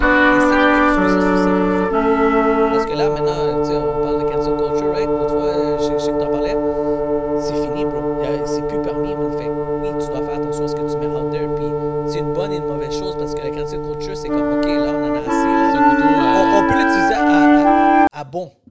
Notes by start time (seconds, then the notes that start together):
0.00 B3 D4 F#4 D5
0.48 G4
0.94 F#3 A4
1.90 A3 C#4 E5
2.84 D3 D4 F#5
14.27 D4
15.24 C#4 E4 A5
15.71 D4
16.16 E4
16.67 G5
17.13 D4 F#5
17.62 E4 G5